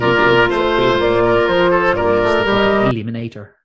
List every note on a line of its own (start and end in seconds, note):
0.00 0.49 A#3
0.00 2.43 F4
0.00 0.49 A#4
0.00 0.49 D5
0.49 0.98 A3
0.49 1.23 C5
0.49 0.99 C5
0.98 1.48 A#3
0.98 1.47 D5
1.24 1.70 A#4
1.47 1.97 F3
1.47 1.95 C5
1.70 1.95 A4
1.95 2.22 A#3
1.95 2.91 A#4
1.95 2.44 D5
2.23 2.44 A3
2.43 2.91 G3
2.43 2.91 G4
2.43 2.91 D#5